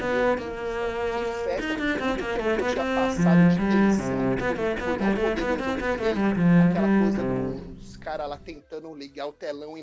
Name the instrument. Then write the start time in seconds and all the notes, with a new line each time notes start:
cello
0.00 B3
0.37 A#3
1.59 D#4
1.78 D4
1.99 C4
2.19 A#3
2.39 A3
2.59 B3
2.76 C4
3.17 F3
3.58 G3
3.98 C3
4.39 B3
4.55 A3
4.79 B3
4.99 G3
5.16 A3
5.39 B3
5.59 C4
5.80 B3
5.99 A3
6.15 G3
6.35 F3
6.76 G3
7.17 C3